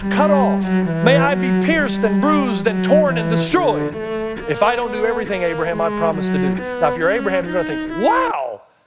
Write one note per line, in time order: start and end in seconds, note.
0.01 0.64 G3
0.64 0.85 F#3
0.85 1.29 E3
1.29 1.73 F#3
1.77 2.65 G3
2.65 3.06 F#3
3.06 3.50 E3
3.50 3.92 D3
3.92 4.36 A3
4.39 4.82 A#3
4.82 5.26 B3
5.28 5.71 A#3
5.71 6.13 G#3
6.13 6.57 F#3
6.58 7.00 B3
7.00 7.44 C#4
7.45 7.89 D#4
7.89 8.31 E4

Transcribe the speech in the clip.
cut off. May I be pierced and bruised and torn and destroyed if I don't do everything, Abraham, I promised to do. Now, if you're Abraham, you're going to think, wow,